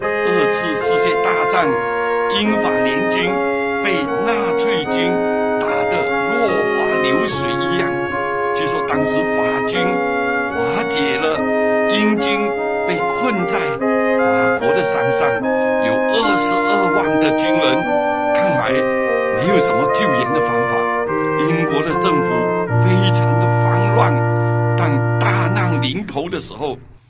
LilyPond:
<<
  \new Staff \with { instrumentName = "trumpet" } { \time 4/4 \tempo 4 = 74 dis''4 f''4 cis''4 dis''4 | f''4 fis''2 f''4 | dis''4 cis''2 dis''4 | f''4 fis''4 dis''4 f''4~ |
f''4 dis''8 f''8 g''4 gis''4 | f''4 g''2 dis''4 | f''8 dis''8 d''4 c''8 d''16 dis''16 c''4 | ais'1 | }
  \new Staff \with { instrumentName = "horn" } { \time 4/4 c''2 ais'4 gis'4~ | gis'4 ais'4 gis'2 | fis'4 f'4 gis'2~ | gis'4 ais'4 gis'2~ |
gis'8 ais'8 c''4 cis''4 c''4 | ais'4. c''8 d''4 c''4~ | c''4 ais'2 a'4 | f'1 | }
  \new Staff \with { instrumentName = "trombone" } { \time 4/4 gis'4 f'2 dis'4 | cis'2 dis'4. cis'8~ | cis'8 c'8 cis'4 f'4 dis'4 | cis'2 dis'4 cis'8 dis'8 |
f'8 g'8 gis'4 ais'4 dis'4 | f'4 dis'4 d'4 g'4 | f'2 g'4 f'8 dis'8 | d'1 | }
  \new Staff \with { instrumentName = "tuba" } { \time 4/4 gis4 a4 ais4 c'4 | cis'4 ais4 c'4 cis'4 | gis4 cis4 cis'4 c'4 | b4 ais4 c'4 cis'4~ |
cis'4 c'4 ais4 c'4 | d'4 dis'4 b4 c'8 ais8 | a4 ais4 dis4 f4 | ais,1 | }
>>